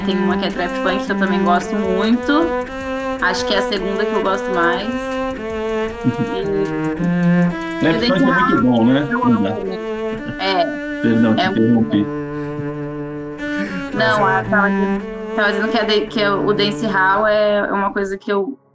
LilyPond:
\new Staff \with { instrumentName = "cello" } { \time 4/4 \tempo 4 = 112 g4 c'4 g4 a4 | b4 c'4 b4 a4 | b4 c'4 a4 ais4 | dis4 f4 e'4 f'4 |
ais2 a4 d'4~ | d'2 d2~ | d4 d'8 cis'8 b8 a8 g4 | a2 d2 | }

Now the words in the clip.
Tem uma que é trap funk que eu também gosto muito. Acho que é a segunda que eu gosto mais. e... Trap funk é muito bom, né? É. Perdão, te é interrompi. Não, é... tava, dizendo, tava dizendo que, a, que o dance hall é uma coisa que eu